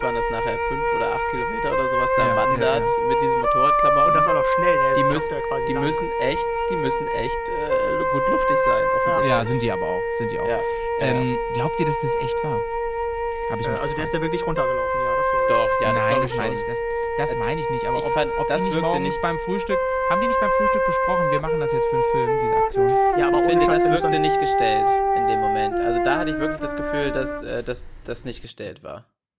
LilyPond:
\new Staff \with { instrumentName = "flute" } { \time 4/4 \tempo 4 = 70 ais'2 c''4 ais'4 | d''4 c''4 ais'2~ | ais'4 c''2 ais'4~ | ais'1~ |
ais'4 c''2 ais'4~ | ais'2. c''4~ | c''4 ais'4 a'8 g'8 f'4 | g'2 f'8 dis'8 d'4 | }